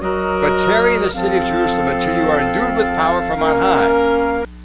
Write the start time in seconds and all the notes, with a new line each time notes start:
0.00 F#3 F#4 A#4 D#5
1.12 F3 C4 A4 F5
3.33 A#3 C#4 A#4